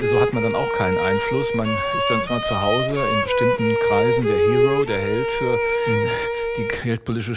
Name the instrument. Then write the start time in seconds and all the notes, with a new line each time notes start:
violin
0.00 G#4
0.33 A#4
1.64 C#5
2.26 D#5
2.95 C#5
3.26 B4
3.57 A#4
4.22 G#4
4.86 A#4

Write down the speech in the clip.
so hat man dann auch keinen Einfluss. Man ist dann zwar zu Hause in bestimmten Kreisen der Hero, der Held für mhm. die geldpolitische